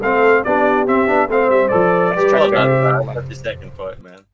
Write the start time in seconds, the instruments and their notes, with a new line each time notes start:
0.00 tuba A3, trombone C4, horn A4, trumpet F5
0.43 tuba B3, trombone D4, horn G4, trumpet D5
0.87 trombone C4, tuba C4, trumpet E5
1.07 tuba B3, trombone D4
1.28 tuba A3, trombone C4, horn C5, trumpet F5
1.49 tuba G3, trumpet E5
1.68 tuba F3, trombone A4, trumpet D5
2.14 tuba G3, trombone G4, horn B4
2.54 tuba C3, horn C5, trumpet E5